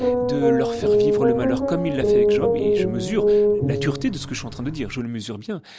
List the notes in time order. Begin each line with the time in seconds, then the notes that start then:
0.00 B3
0.40 A#3
0.81 G#3
1.20 A#3
1.41 C4
1.59 C#4
2.01 G#3
2.41 A#3
2.59 G#3
2.76 F#3
3.17 G#3
3.61 C#3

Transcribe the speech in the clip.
de leur faire vivre le malheur comme il l'a fait avec Job. Et je mesure la dureté de ce que je suis en train de dire. Je le mesure bien.